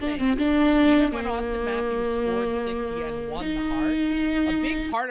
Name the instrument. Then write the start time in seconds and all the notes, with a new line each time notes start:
viola
0.00 D4
0.18 C4
0.38 D4
1.12 A#3
3.40 D#4